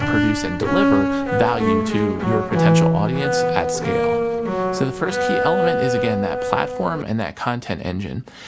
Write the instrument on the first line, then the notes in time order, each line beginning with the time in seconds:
double bass
0.00 D4
0.64 C#4
1.26 B3
1.59 A3
1.89 G#3
2.22 F#3
2.54 E3
3.18 B3
3.83 A#3
4.46 F#3
5.09 B3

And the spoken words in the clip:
produce and deliver value to your potential audience at scale. So the first key element is again that platform and that content engine.